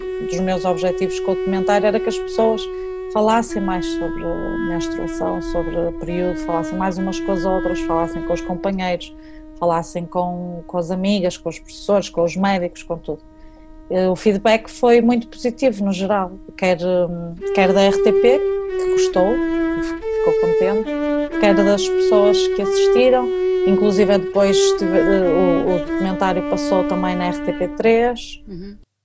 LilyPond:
\new Staff \with { instrumentName = "viola" } { \time 4/4 \tempo 4 = 69 fis'1 | e'2. dis'4 | e'2 dis'2~ | dis'1~ |
dis'1 | g'4. fis'8 e'4 a'4 | d'8 e'8 fis'4 g'8 fis'4. | g'8 e'8 cis'8 d'16 e'16 d'2 | }